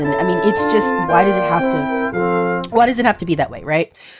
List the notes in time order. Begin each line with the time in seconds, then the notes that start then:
0.00 C#4 E4 A4 A5
0.56 D4 F4
0.81 C4
1.07 A#3 D5 G5
1.57 C4 E4 C5
1.88 A#4
2.12 F3 C4 A4 F5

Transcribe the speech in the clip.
And i mean it's just why does it have to Why does it have to be that way, right?